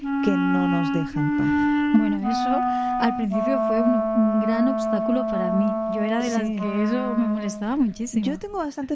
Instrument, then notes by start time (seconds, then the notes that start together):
clarinet
0.00 C#4
1.13 D4
2.20 B3
3.28 A3
6.54 G#3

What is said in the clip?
que no nos deja en paz? Bueno, eso al principio fue un, un gran obstáculo para mí. Yo era de las Sí. que eso me molestaba muchísimo. Yo tengo bastante